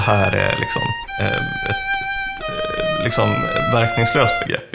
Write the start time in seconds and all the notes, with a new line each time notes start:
0.00 G#5
0.36 A#5
1.07 G5
2.40 D#5
3.09 E5
3.78 F5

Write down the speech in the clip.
här är liksom ett, ett, ett liksom verkningslöst begrepp